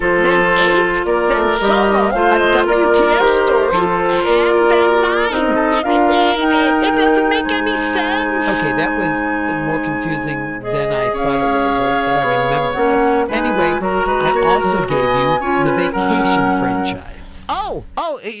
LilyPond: <<
  \new Staff \with { instrumentName = "flute" } { \time 4/4 \tempo 4 = 113 c''2 d''4 dis''4 | f''8 dis''8 d''4 c''2 | d''2 dis''4 f''4 | g''2 gis''2~ |
gis''1 | dis''4 f''2. | fis''4 gis''4 ais''2 | gis''2 fis''2 | }
  \new Staff \with { instrumentName = "oboe" } { \time 4/4 a'2 ais'2 | c''4 ais'2 a'4 | ais'2~ ais'8 a'8 ais'4~ | ais'2 c''2~ |
c''1~ | c''4 cis''2.~ | cis''4 b'4 ais'8 b'8 cis''8 ais'8 | dis''4 cis''8 b'8 ais'2 | }
  \new Staff \with { instrumentName = "clarinet" } { \time 4/4 f'2. g'4 | f'2 g'4 f'4~ | f'2 dis'4 f'4 | dis'1~ |
dis'1 | gis'1 | cis'4 dis'8 f'8 fis'2~ | fis'4 f'4 cis'2 | }
  \new Staff \with { instrumentName = "bassoon" } { \time 4/4 f2 ais8 a8 g4 | a4 ais4 dis4 f4 | ais2 c'4 d'4 | dis'4 dis4 gis2~ |
gis1~ | gis4 cis'2 b4 | ais4 gis4 fis8 gis8 ais8 fis8 | b4 cis'4 fis2 | }
>>